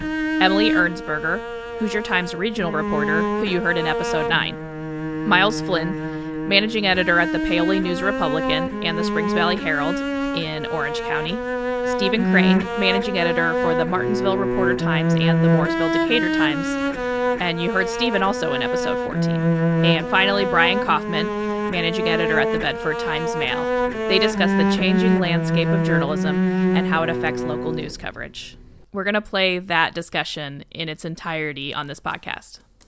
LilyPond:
\new Staff \with { instrumentName = "cello" } { \time 4/4 \tempo 4 = 69 dis'4 ais2 gis4 | ais4 dis2. | dis'4 c'4 gis4 cis'4 | ais4 b4 fis8 ais8 b4 |
b,4 e4 e'8 dis'8 cis'8 b8 | ais4 b4 e4 b4 | gis4 a4 ais4 b8 a8 | g8 fis8 e4 fis4 b,4 | }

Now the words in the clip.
Emily Ernsberger, Hoosier Times regional reporter, who you heard in episode 9, Miles Flynn, managing editor at the Paoli News Republican and the Springs Valley Herald in Orange County, Stephen Crane, managing editor for the Martinsville Reporter Times and the Mooresville Decatur Times, and you heard Stephen also in episode 14. And finally, Brian Kaufman, managing editor at the Bedford Times Mail. They discuss the changing landscape of journalism and how it affects local news coverage. We're going to play that discussion in its entirety on this podcast.